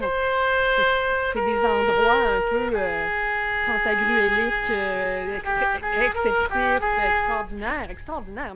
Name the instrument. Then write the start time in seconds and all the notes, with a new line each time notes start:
oboe
0.00 C5
1.35 A#4
2.73 G#4
5.44 G4
5.81 G#4
6.14 A#4
6.49 G4
6.80 G#4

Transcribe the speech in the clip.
Donc, c'est- des endroits un peu euh, pantagruéliques, euh, extra- excessifs, extraordinaires, extraordinaires.